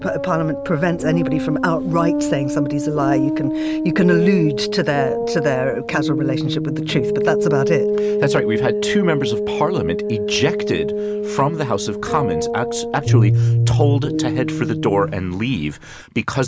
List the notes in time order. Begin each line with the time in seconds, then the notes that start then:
0.00 C#4
1.02 C4
1.96 D4
2.97 D#4
3.93 G#3
4.94 A#3
5.90 D#3
6.89 G#3
12.06 A#3
13.05 A#2
14.04 D#3